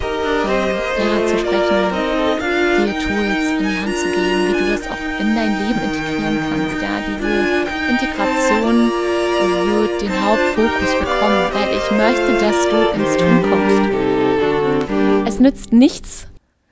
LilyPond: <<
  \new Staff \with { instrumentName = "violin" } { \time 4/4 \tempo 4 = 125 dis''2. d''4 | dis''4 f''4 g''4. gis''8 | ais''4. gis''8 g''2~ | g''2. gis''4 |
g''4 a''4 ais''2~ | ais''4 a''4 g''4 f''4 | dis''4 f''4 d''4 c''4 | ais'4 a'2 g'4 | }
  \new Staff \with { instrumentName = "violin" } { \time 4/4 ais'4 c''2 ais'4~ | ais'8 a'8 ais'2.~ | ais'1~ | ais'1~ |
ais'4 c''4 d''2~ | d''4 c''4 ais'8 c''8 d''4 | c''2 ais'8 a'8 g'4~ | g'2 fis'4 d'4 | }
  \new Staff \with { instrumentName = "viola" } { \time 4/4 g'2 f'2 | dis'4 f'4 dis'2 | f'2 dis'2~ | dis'2. f'4 |
dis'2 f'2~ | f'4 dis'8 f'8 g'2~ | g'4 f'2 dis'4 | d'4 dis'4 d'8 c'8 ais4 | }
  \new Staff \with { instrumentName = "cello" } { \time 4/4 dis'8 d'8 c'8 ais8 a4 ais4 | c'4 d'4 dis'2 | d'2 dis'2 | dis2 dis'4 d'4 |
dis'4 c'4 ais2~ | ais4 c'8 d'8 dis'4 b4 | c'8 ais8 a4 ais4 dis8 f8 | g4 c4 d4 g4 | }
>>